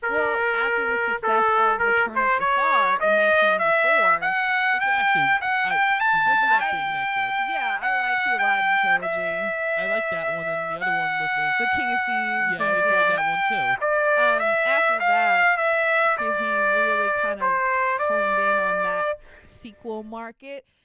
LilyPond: \new Staff \with { instrumentName = "trumpet" } { \time 4/4 \tempo 4 = 100 ais'2 a'4 ais'8 c''8 | cis''4 dis''4 e''4 fis''4 | g''4 fis''8 g''8 a''4 g''4~ | g''4 fis''4 g''4 e''4~ |
e''2 fis''2~ | fis''4 d''4 g''4 d''4 | e''4 f''4 e''4 d''4~ | d''4 c''4 d''2 | }